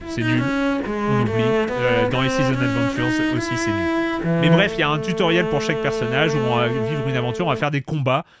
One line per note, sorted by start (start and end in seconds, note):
0.00 0.21 E4
0.21 0.38 D#4
0.38 0.80 C#4
0.85 1.27 G#3
1.27 1.68 A3
1.68 2.10 B3
2.14 2.54 C4
2.54 2.96 C#4
2.96 3.36 D#4
3.36 4.21 E4
4.23 4.64 E3
4.64 7.60 A3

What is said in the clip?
C'est nul. On oublie. Euh, dans A Season Adventures aussi, c'est nul. Mais bref, il y a un tutoriel pour chaque personnage où on va vivre une aventure, on va faire des combats.